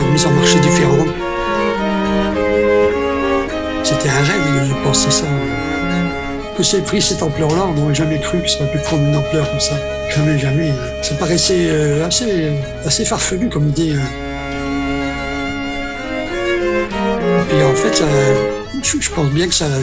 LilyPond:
<<
  \new Staff \with { instrumentName = "violin" } { \time 4/4 \tempo 4 = 103 c''2 cis''4 dis''4 | c''4 cis''4 dis''4 f''4 | dis''4 f''2 dis''4~ | dis''1~ |
dis''1~ | dis''1 | f''1~ | f''4 dis''8 cis''8 c''8 cis''8 c''4 | }
  \new Staff \with { instrumentName = "violin" } { \time 4/4 a'2 ais'2 | gis'4. g'8 gis'2~ | gis'1~ | gis'1~ |
gis'1~ | gis'1~ | gis'1 | cis''8 c''8 ais'8 gis'8 g'4 gis'4 | }
  \new Staff \with { instrumentName = "viola" } { \time 4/4 f'2. dis'4~ | dis'4 cis'4 dis'4 cis'4 | c'4 cis'2 c'4~ | c'1~ |
c'1~ | c'1 | cis'2.~ cis'8 dis'8 | f'4 ais4 dis'2 | }
  \new Staff \with { instrumentName = "cello" } { \time 4/4 f2 ais8 gis8 g4 | gis4 ais4 c'4 cis'4 | gis4 cis8 dis8 f8 cis8 gis4~ | gis1~ |
gis1~ | gis1 | cis2. cis'8 c'8 | ais8 gis8 g8 f8 dis4 gis4 | }
>>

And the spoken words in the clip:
une mise en marché différente c'était un rêve de penser ça. Que c'est pris cette ampleur-là, on n'aurait jamais cru que ça aurait pu prendre une ampleur comme ça. Jamais, jamais. Ça paraissait euh, assez, assez farfelu comme idée. hein. Et puis en fait, ça, je, pense bien que ça,